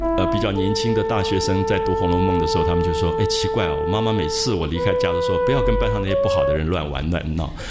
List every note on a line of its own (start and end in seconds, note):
0.00 0.50 E4
0.54 4.73 A4
4.73 6.05 B4
6.07 6.57 C#5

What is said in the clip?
呃比较年轻的大学生在读《红楼梦》的时候，他们就说：“哎，奇怪哦，我妈妈每次我离开家都说不要跟班上那些不好的人乱玩乱闹。”